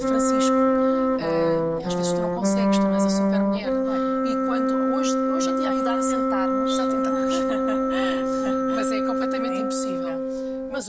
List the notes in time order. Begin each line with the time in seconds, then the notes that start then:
0.00 C4
1.19 E3
1.83 F3
2.39 G3
3.62 C4